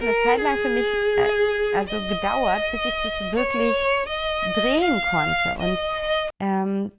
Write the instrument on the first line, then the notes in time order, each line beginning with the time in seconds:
violin
0.00 A#4
0.37 G#4
1.87 D#5
3.35 C#5
4.06 D#5
4.81 F5
5.59 D#5